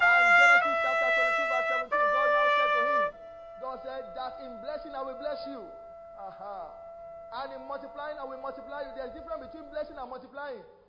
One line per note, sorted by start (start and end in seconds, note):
0.00 0.61 F5
0.61 1.86 E5
1.90 3.11 D5
3.11 9.99 E5